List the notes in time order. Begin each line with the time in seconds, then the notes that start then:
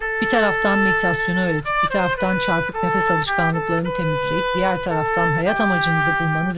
0.00 A4
1.64 D5
1.89 C5
2.17 B4
2.73 A4
3.26 G4
3.53 A4
3.84 B4
4.89 A4
5.45 G4